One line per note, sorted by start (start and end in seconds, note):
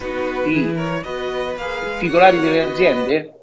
0.00 0.51 B3
0.00 0.49 D#4
0.00 0.53 F#4
0.00 0.76 B4
0.51 1.03 E3
0.51 1.03 E4
0.51 0.74 G#4
0.74 1.01 A#4
0.74 1.03 C#5
1.03 1.55 B3
1.03 1.56 F#4
1.03 2.08 B4
1.03 1.55 D#5
1.55 1.82 A#3
1.55 2.09 G#4
1.55 2.05 F5
1.84 2.08 G#3
2.05 2.60 A#3
2.05 3.11 F#4
2.05 2.60 C#5
2.05 2.57 F#5
2.60 3.11 B3
2.60 3.11 B4
2.60 3.11 D#5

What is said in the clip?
i titolari delle aziende?